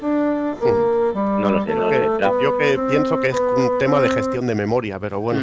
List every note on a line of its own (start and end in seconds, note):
0.00 0.55 D4
0.60 1.13 A#3
1.13 1.66 G3
1.66 2.21 A3
2.21 2.74 B3
2.74 3.28 C4
3.30 3.83 B3
3.83 4.38 C4